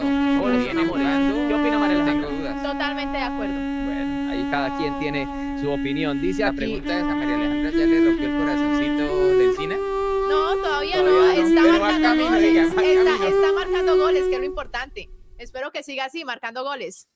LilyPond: \new Staff \with { instrumentName = "viola" } { \time 4/4 \tempo 4 = 132 cis'4 b8 e'8 cis'4 d'4~ | d'4 cis'2.~ | cis'1~ | cis'2. d'4~ |
d'4 e'4 d'2 | fis'4 g'2. | fis'4 e'4 dis'4 e'4 | fis'4 g'4 fis'2 | }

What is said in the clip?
Goles son amores. ¿Qué opina María no tengo dudas. Totalmente de acuerdo. Bueno, ahí cada quien tiene su opinión. Dice La pregunta es, ¿a María Alejandra ya le rompió el corazoncito Lencina? No, todavía, no. Está marcando goles. está, está marcando goles, que es lo importante. Espero que siga así, marcando goles.